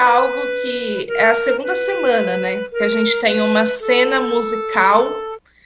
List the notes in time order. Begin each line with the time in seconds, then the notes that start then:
0.00 B4
1.07 A#4
1.62 B4
2.71 A#4
3.25 B4
3.80 A4